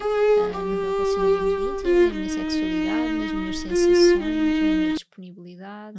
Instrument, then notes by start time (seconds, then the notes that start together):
viola
0.00 G#4
0.53 G4
1.84 F4
2.11 D#4
3.70 F4
4.20 D#4